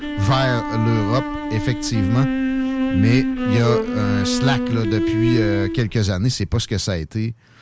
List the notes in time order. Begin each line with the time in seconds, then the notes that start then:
0.00 D4
1.92 C4
3.37 B3
3.63 A3
3.84 B3
4.83 E4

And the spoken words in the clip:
vers l'Europe, effectivement. Mais il y a un slack là, depuis euh, quelques années. C'est pas ce que ça a été,